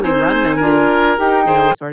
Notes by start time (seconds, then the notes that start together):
0.00 C4 D#4 C5 G#5
0.56 D4 F4 A#4
1.17 D#4 G4 G5
1.45 G#4 C5